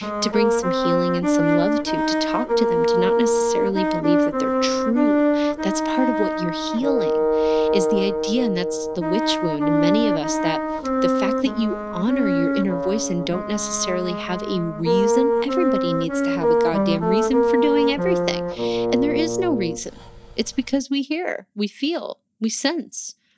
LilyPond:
\new Staff \with { instrumentName = "bassoon" } { \time 4/4 \tempo 4 = 97 gis8 ais8 c'4 d'4 dis'4 | ais2 dis'8 d'8 c'4 | d'4 dis'2 dis4~ | dis2~ dis8 dis'4 d'8~ |
d'8 dis'4 c'4 gis4 cis'8~ | cis'8 cis4 gis2~ gis8 | ais4 c'4 cis'8 ais8 g8 a8 | ais4 f4 ais,2 | }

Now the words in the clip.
to bring some healing and some love to, to talk to them, to not necessarily believe that they're true. That's part of what you're healing, is the idea, and that's the witch wound in many of us, that the fact that you honor your inner voice and don't necessarily have a reason, everybody needs to have a goddamn reason for doing everything. And there is no reason. It's because we hear, we feel, we sense.